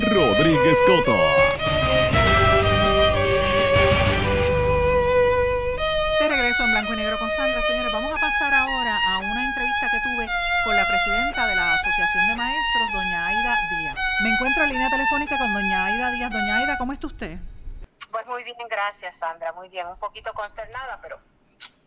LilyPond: \new Staff \with { instrumentName = "violin" } { \time 4/4 \tempo 4 = 114 dis''4 b'4 cis''4 dis''4 | e''4 dis''4 cis''2 | b'2. dis''4 | fis''4 dis''2~ dis''8 gis''8~ |
gis''8 ais''4 gis''2 f''8~ | f''4. fis''4 gis''4 ais''8~ | ais''8 gis''2 fis''4 gis''8 | a''4 gis''2 fis''4 | }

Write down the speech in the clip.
Rodríguez Coto. De regreso en blanco y negro con Sandra. Señores, vamos a pasar ahora a una entrevista que tuve con la presidenta de la Asociación de Maestros, doña Aida Díaz. Me encuentro en línea telefónica con doña Aida Díaz. Doña Aida, ¿cómo está usted? Pues muy bien, gracias Sandra, muy bien, un poquito consternada, pero